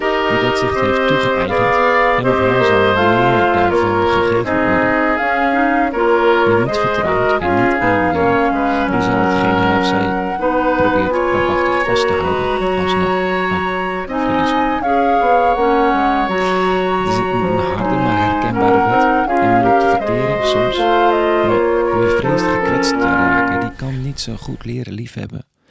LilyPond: <<
  \new Staff \with { instrumentName = "flute" } { \time 4/4 \tempo 4 = 81 dis''2 f''4 dis''4 | f''4 cis''4 dis''4 f''4 | cis''4 dis''4 f''2 | fis''2. gis''4 |
ais''2. gis''4 | f''4 fis''4 ais''2 | gis''4 fis''4 f''4 dis''4 | f''8 dis''8 cis''4 c''8 ais'4. | }
  \new Staff \with { instrumentName = "oboe" } { \time 4/4 ais'4 c''4 d''4 c''4~ | c''4 ais'4 gis'2 | ais'4 c''8 ais'8 gis'4 cis''8 b'8 | ais'2 b'4 cis''4~ |
cis''8 b'8 cis''2 dis''4 | cis''1 | c''4 ais'4 gis'8 ais'8 c''4~ | c''4. ais'8 a'4 f'4 | }
  \new Staff \with { instrumentName = "clarinet" } { \time 4/4 g'2 gis'4 g'4 | f'2 dis'4 cis'8 dis'8 | f'4 gis'8 fis'8 f'8 dis'8 cis'4~ | cis'2 dis'4 f'4 |
fis'2. dis'4 | gis'4 cis'4 fis'2 | dis'4 cis'8 dis'8 f'8 g'8 gis'8 fis'8 | f'2 dis'8 cis'4. | }
  \new Staff \with { instrumentName = "bassoon" } { \time 4/4 dis'4 c'4 b4 c'8 ais8 | a4 ais4 c'4 cis'4 | ais4 gis4 cis'8 b8 ais8 gis8 | fis2 b2 |
ais8 gis8 fis2 c'4 | cis'8 b8 ais8 gis8 fis4. f8 | fis8 gis8 ais8 c'8 cis'4 gis4 | a4 ais4 f4 ais,4 | }
>>